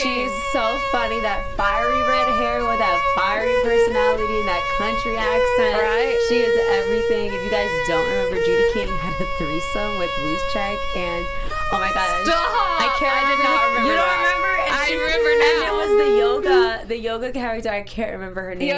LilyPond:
\new Staff \with { instrumentName = "viola" } { \time 4/4 \tempo 4 = 115 cis''2. d''4~ | d''4 cis''4. b'8 ais'8 b'8 | cis''2 b'4 ais'4~ | ais'2 b'2 |
ais'8. b'16 cis''2.~ | cis''2 dis''2 | cis''1~ | cis''8 b'8 ais'4 gis'4. fis'8 | }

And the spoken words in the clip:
She's so funny. That fiery red hair with that fiery personality and that country accent. Right. She is everything. If you guys don't remember, Judy King had a threesome with Luschek, and oh my gosh, Stop! I can't I did remember. not the- remember You don't remember? And I remember now. And it was the yoga, the yoga character. I can't remember her name.